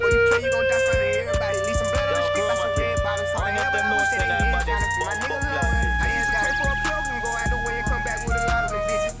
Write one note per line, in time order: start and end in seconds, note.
0.00 0.40 A#4
0.42 1.25 C5
1.26 3.41 D5
3.41 4.65 G5
4.65 5.07 A#5
5.08 8.29 G#5
8.29 8.69 F5
8.69 9.10 D#5